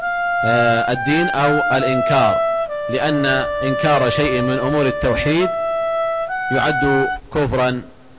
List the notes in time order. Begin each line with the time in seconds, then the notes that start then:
0.00 F5
0.92 G5
1.38 F5
1.78 E5
2.67 D5
5.39 E5
6.28 F#5